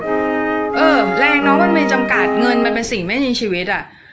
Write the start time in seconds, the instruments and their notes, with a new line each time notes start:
0.00 double bass C4, clarinet D#4, saxophone G#4, trumpet D#5
0.69 clarinet C#4, double bass C#4, trumpet F5
1.37 double bass G3, saxophone A#4, trumpet D#5
2.11 double bass G#3, clarinet C4, saxophone G#4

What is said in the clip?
เออ แรงน้องมันเป็นจำกัดเงินมันเป็นสิ่งไม่มีชีวิตอะ่ะ